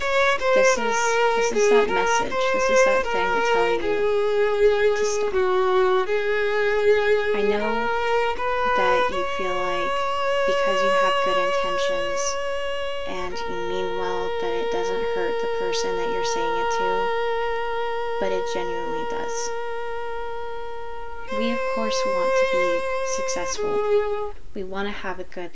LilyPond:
\new Staff \with { instrumentName = "violin" } { \time 4/4 \tempo 4 = 79 cis''8 c''8 ais'4 gis'8 ais'8 c''4 | ais'4 gis'2 fis'4 | gis'2 ais'4 b'4 | cis''1~ |
cis''4. ais'2~ ais'8~ | ais'1~ | ais'1 | c''2. gis'4 | }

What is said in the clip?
this is this is that message. This is that thing to tell you to stop. I know that you feel like because you have good intentions and you mean well that it doesn't hurt the person that you're saying it to, but it genuinely does. We, of course, want to be successful. We want to have a good